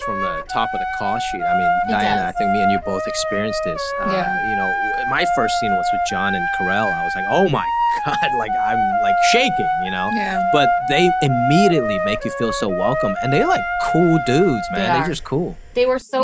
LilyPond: \new Staff \with { instrumentName = "flute" } { \time 4/4 \tempo 4 = 128 cis''4 fis''2 f''4 | fis''4 f''4 dis''2 | cis''4 g''2 f''4~ | f''4 g''2. |
ais''4 gis''4 fis''4 f''4 | fis''4 gis''4 f''4 fis''4 | f''4 dis''4 cis''4 dis''4 | f''1 | }